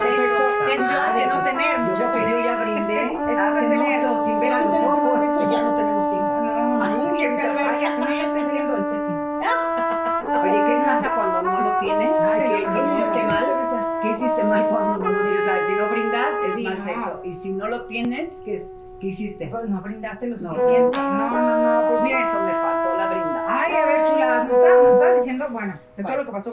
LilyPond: \new Staff \with { instrumentName = "trombone" } { \time 4/4 \tempo 4 = 76 gis'4 fis'4 e'2 | d'1~ | d'1 | e'4 d'4 e'8 fis'8 dis'4 |
e'2 dis'4 gis'4~ | gis'4 fis'2.~ | fis'2 b8 cis'8 dis'4 | e'2 dis'4 b4 | }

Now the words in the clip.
sexo. sexo. Que es peor que no pues, tener, Yo creo que yo ya brindé hace mucho sin ver a tú los tienes ojos. mal sexo, ya no tenemos tiempo. No, no, uy, no, yo estoy saliendo del séptimo. Oye, ¿qué pasa cuando no lo tienes? Ay, qué ¿Qué, hiciste mal? ¿Qué hiciste mal cuando no lo Sí. tienes? O sea, si no brindas, es Sí, mal sexo. Y si no lo tienes, ¿qué es? ¿Qué hiciste? Pues no brindaste lo No suficiente. No, no, no, pues miren. Eso me faltó la brinda. Ay, a ver, chuladas, nos, está, nos estabas diciendo, bueno, de todo lo que pasó